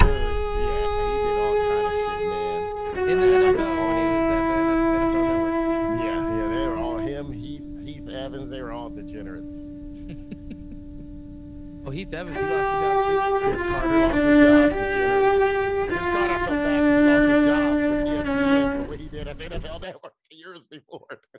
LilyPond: \new Staff \with { instrumentName = "cello" } { \time 4/4 \tempo 4 = 102 gis'1~ | gis'4 fis'4 e'2~ | e'1 | d'1~ |
d'1~ | d'4 g'2 f'8 e'8 | d'4 g'2 f'4 | d'2. cis'4 | }